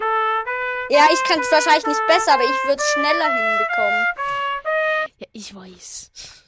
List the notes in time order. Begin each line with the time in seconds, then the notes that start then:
0.00 A4
0.45 B4
0.93 C5
1.36 B4
1.83 A4
2.28 C5
2.78 D5
3.23 E5
3.69 F5
4.16 C#5
4.64 D#5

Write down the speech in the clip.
Ja, ich kann es wahrscheinlich nicht besser, aber ich würde es schneller hinbekommen. Ja, ich weiß.